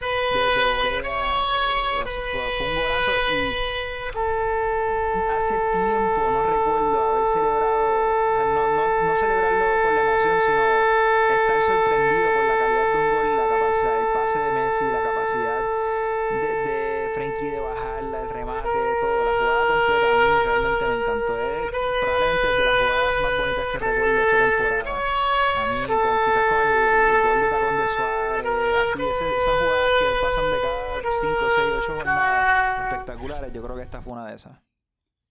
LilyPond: \new Staff \with { instrumentName = "oboe" } { \time 4/4 \tempo 4 = 58 b'4 cis''4 b'2 | a'1~ | a'1~ | a'1~ |
a'2 ais'2~ | ais'4 b'2 a'4 | cis''4 a'2~ a'8 ais'8 | b'2 ais'4 fis'4 | }